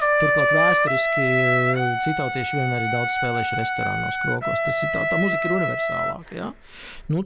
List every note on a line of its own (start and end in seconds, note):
0.00 0.86 D5
0.86 1.74 E5
1.75 4.40 F#5
4.41 6.18 E5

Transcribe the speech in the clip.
Turklāt vēsturiski eh, citautieši vienmēr ir daudz spēlējuši restorānos, krogos. Tas ir tā, tā muzika ir universālāka. Ja? Nu,